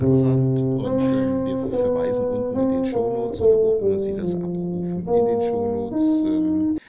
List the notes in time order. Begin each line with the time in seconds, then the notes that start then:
0.00 C3
0.83 C4
1.71 B3
2.54 C4
2.92 A#3
3.40 A3
3.80 G3
4.21 F3
5.06 A#3
5.91 D#4